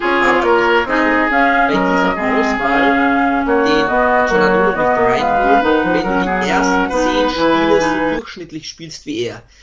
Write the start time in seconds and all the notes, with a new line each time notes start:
0.00 C#4 F4 G#4 C#5
0.21 C4
0.42 A#3 A#4
0.85 C4 D#4 G#4 D#5
1.30 C#4 F5
1.68 F#3 A#4 D#5
2.15 G#3 C4 G#4
2.58 C#3 C#4 F5
3.45 A#3 F#4 C#5
3.87 B3 D#5
4.29 F#3 A#3 C#5
4.74 B3 D#5
4.95 A#3
5.17 G#3 B4 F5
5.42 C#4
5.61 D#3 D#4 F#5
5.83 F3
6.03 F#3 C#4 A#4
6.24 B3 G#4
6.48 C#4 A#4
6.88 B3 D#4 B4
7.33 E3 E4 G#5
7.77 D#4